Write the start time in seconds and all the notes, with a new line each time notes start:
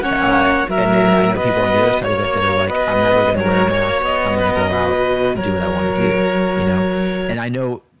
0.00 A#3 C#4 C#5 F#5
0.65 F#3 F#4 A#4 E5
1.35 B3 B4 D#5
2.02 A#3 C#5
2.67 B3 B4 D#5
3.35 F#3 A#4 C#5
3.69 A#3 C#5
4.01 B3 D#5
4.36 B4
4.53 A#4
4.69 B2 B4
5.35 F#3 A#4 C#5